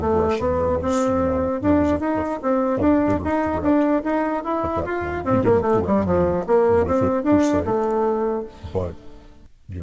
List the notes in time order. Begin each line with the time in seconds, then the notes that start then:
0.00 A3
0.38 B3
0.81 C4
1.61 D4
1.99 D#4
2.42 C4
2.79 D4
3.24 D#4
3.62 D4
4.03 D#4
4.43 E4
4.84 F4
5.24 C4
5.44 A#3
5.61 A3
5.87 G3
6.05 F3
6.46 A#3
6.86 C4
7.23 D4
7.65 A3